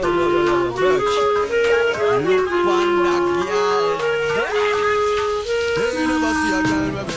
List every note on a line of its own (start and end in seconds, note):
0.02 0.74 F4
0.74 0.98 F#4
0.98 1.47 G#4
1.48 1.97 A#4
1.97 2.21 G#4
2.22 2.47 F#4
2.48 3.46 F4
3.46 3.96 G#4
3.98 4.48 A#4
4.48 5.45 G#4
5.45 5.93 A#4
5.93 6.92 D#4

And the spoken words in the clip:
yo, yo, yo, yo, Birch. Look on that girl. They never see a girl with